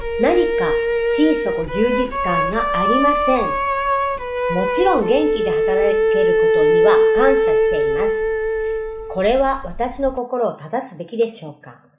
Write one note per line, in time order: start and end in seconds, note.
0.00 1.67 A#4
1.67 2.09 B4
2.11 2.52 C#5
2.53 3.36 D5
3.36 4.17 C#5
4.17 5.01 B4
5.01 9.18 A4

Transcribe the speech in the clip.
何か心底充実感がありません。もちろん元気で働けることには感謝しています。これは私の心を正すべきでしょうか？